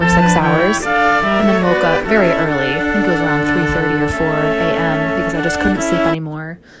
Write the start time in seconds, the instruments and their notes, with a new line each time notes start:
0.00 cello F3 C4, oboe A4, clarinet A5
0.20 cello D4, oboe B4
0.39 cello E3 E4, oboe C#5, clarinet G5
0.62 cello E4
0.81 cello D4 A4, oboe D5, clarinet F5
1.22 cello G3 A#4, clarinet E5
1.44 cello A3 A4, oboe C#5
1.61 cello B3 F#4, oboe B4, clarinet D5
1.83 cello G4
2.03 cello C#4 F#4, oboe A4, clarinet E5
2.27 cello E4
2.47 cello D4, clarinet F#5
3.27 cello D3
4.09 cello A3 C#4, clarinet E5
5.33 cello D4, clarinet F#5
5.75 cello C#4 E4, clarinet E5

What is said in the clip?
or six hours, and then woke up very early. I think it was around 3:30 or 4 a.m. because I just couldn't sleep anymore.